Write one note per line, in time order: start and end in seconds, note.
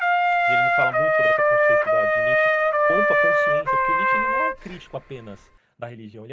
0.00 0.91 F5
0.93 1.38 D#5
1.38 1.83 D5
1.86 2.72 D#5
2.72 3.63 D5
3.66 4.57 C5